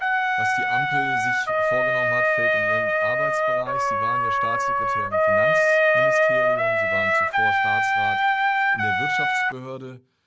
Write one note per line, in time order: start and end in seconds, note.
0.00 1.46 F#5
1.46 3.65 D#5
3.66 5.11 C#5
5.11 6.57 D#5
6.57 7.30 E5
7.32 8.78 G5
8.78 9.51 F#5